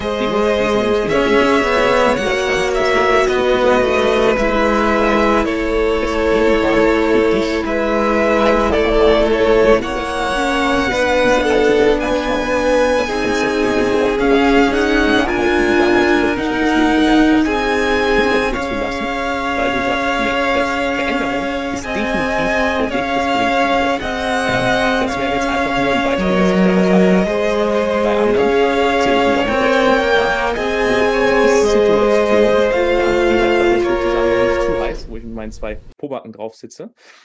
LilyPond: <<
  \new Staff \with { instrumentName = "violin" } { \time 4/4 \tempo 4 = 55 dis''4 e''4 fis''8 e''8 dis''4 | e''4 cis''2 e''4 | d''8 cis''8 fis''2 gis''4~ | gis''4 f''8 fis''8 gis''4 fis''4 |
gis''4 f''2. | gis''4 f''4 fis''4 f''4 | dis''2 f''4 g''4 | gis''4 dis''4 f''4 cis''4 | }
  \new Staff \with { instrumentName = "violin" } { \time 4/4 c''4 cis''2 b'4~ | b'4 a'2 b'4 | a'4 cis''4 b'8 a'8 b'4 | gis'2 ais'2 |
gis'4 cis''2. | dis''4 cis''4 dis''4 cis''4~ | cis''4 c''4 cis''2 | dis''8 cis''8 c''2 ais'4 | }
  \new Staff \with { instrumentName = "viola" } { \time 4/4 gis'2 fis'2 | e'1~ | e'4. cis'8 d'2 | dis'4 cis'8 dis'8 f'4 dis'4~ |
dis'4 gis'2.~ | gis'1 | ais'4 gis'2 ais'4 | gis'2 f'2 | }
  \new Staff \with { instrumentName = "cello" } { \time 4/4 gis4 cis'8 b8 ais4 b8 a8 | gis4 a2 gis4 | a4 ais4 b2 | c'4 cis'4 d'4 dis'4 |
c'4 cis'2. | c'4 cis'4 c'4 cis'4 | fis4 gis4 cis'4 c'8 ais8 | c'4 gis4 a4 ais4 | }
>>